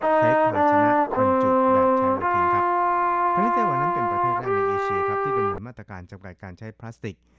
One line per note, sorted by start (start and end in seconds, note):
0.02 0.54 D#4
0.54 1.09 D4
1.14 2.20 C4
2.20 4.42 F4
4.43 5.54 G4